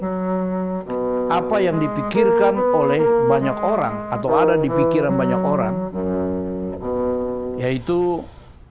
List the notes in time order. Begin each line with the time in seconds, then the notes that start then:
0.00 F#3
0.85 B2
1.70 G#3
2.13 A#3
2.54 B3
2.98 A#3
3.40 G#3
4.26 D#3
4.67 E3
5.07 F#3
5.91 F#2
6.80 B2